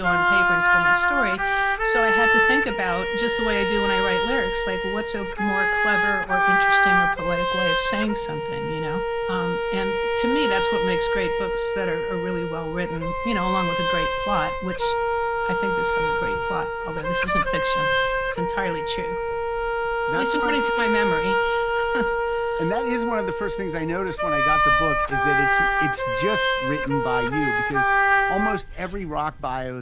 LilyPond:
\new Staff \with { instrumentName = "oboe" } { \time 4/4 \tempo 4 = 67 f'4. g'8 a'4 ais'4~ | ais'2 gis'4 g'4 | c''4 ais'2.~ | ais'2~ ais'8 c''4.~ |
c''8 ais'2~ ais'8 c''16 d''16 c''8~ | c''8 ais'2.~ ais'8~ | ais'2. d''4 | g'4 c''4 ais'8 gis'8 g'4 | }